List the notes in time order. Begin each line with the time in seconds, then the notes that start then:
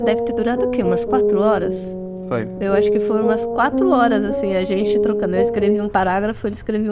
0.00 A#3
0.55 B3
0.82 A#3
1.06 G#3
1.60 F#3
2.69 G#3
3.21 A#3
3.71 C4
4.27 C#4
4.79 G#3
5.34 A#3
5.58 G#3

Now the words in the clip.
deve ter durado o quê? Umas quatro horas? Foi. Eu acho que foram umas quatro horas, assim, a gente trocando. Eu escrevi um parágrafo, ele escrevia